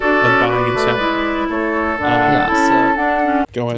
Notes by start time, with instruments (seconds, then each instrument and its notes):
0.00 bassoon D4, clarinet F#4, oboe A4, flute D5
0.23 bassoon C#4
0.48 bassoon B3, oboe B4
0.74 bassoon A3
0.97 bassoon G#3, clarinet E4
1.49 bassoon A3, oboe A4, flute C#5
1.98 bassoon D3, clarinet D4, flute F#5
2.45 bassoon C#4, clarinet E4, flute A5
2.95 bassoon D4, clarinet D4, flute F#5
3.23 clarinet C#4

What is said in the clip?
of buying and selling. Um, yeah. So Go ahead.